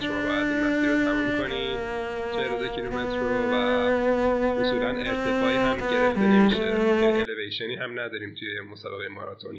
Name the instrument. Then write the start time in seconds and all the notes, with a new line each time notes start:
cello
0.00 D4
1.47 A#3
2.91 B3
5.06 C4
5.79 B3
6.15 G3
6.53 A3